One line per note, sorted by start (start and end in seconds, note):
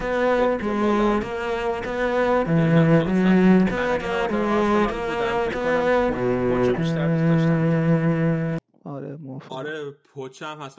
0.00 0.59 B3
0.61 1.21 G#3
1.21 1.83 A#3
1.85 2.45 B3
2.45 3.05 E3
3.05 3.67 F#3
3.70 4.00 B3
4.00 4.29 A#3
4.29 4.89 G#3
4.89 5.50 A#3
5.53 6.13 B3
6.13 6.74 B2
6.77 8.59 E3